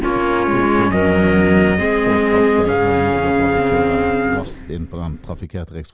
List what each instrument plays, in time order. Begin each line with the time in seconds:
0.00 cello A#3, viola C#4, clarinet F4, trumpet C#5
0.46 cello G#3
0.91 cello F#3, clarinet A#4, trumpet D#5
1.77 cello G#3, viola C4, clarinet G#4
2.65 cello C#3, viola C#4, trumpet F5
3.55 viola C4